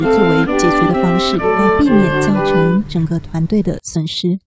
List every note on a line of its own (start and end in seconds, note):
0.00 0.46 A3
0.00 0.46 C4
0.00 0.46 A4
0.00 0.47 F5
0.46 0.92 B3
0.46 0.92 D4
0.46 1.37 G4
0.46 0.92 D5
0.92 1.38 C4
0.92 1.39 C4
0.92 1.37 E5
1.37 1.86 F#3
1.37 1.85 A3
1.37 1.83 A4
1.37 1.84 D5
1.85 2.31 D3
1.85 2.78 D4
1.85 2.08 G4
1.85 2.31 C5
2.08 2.30 F#4
2.30 2.77 G3
2.30 2.76 G4
2.30 2.80 B4